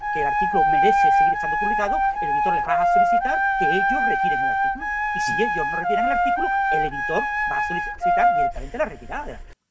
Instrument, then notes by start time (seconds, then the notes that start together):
flute
0.00 G#5
0.53 G5
1.32 G#5
1.86 G5
2.13 G#5
2.66 F5
3.19 G5
4.78 G#5
5.83 F5
6.36 G5
6.90 G#5
8.00 F5